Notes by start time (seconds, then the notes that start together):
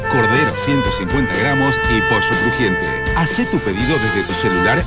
0.02 A4
0.52 B4
1.06 A4
3.73 G#4
4.29 A4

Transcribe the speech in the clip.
cordero 150 gramos y pollo crujiente. Hacé tu pedido desde tu celular